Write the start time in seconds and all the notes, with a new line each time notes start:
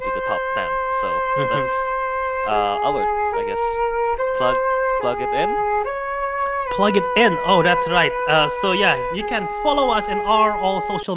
0.00 C5
2.51 G#4
3.33 A#4
4.17 C5
5.00 G#4
5.84 C#5
6.66 B4
9.17 G#4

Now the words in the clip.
to the top ten. So Mhm. let's, uh, Albert, I guess, plug plug it in. plug it in. Oh, that's right. Uh, so yeah, you can follow us in our all social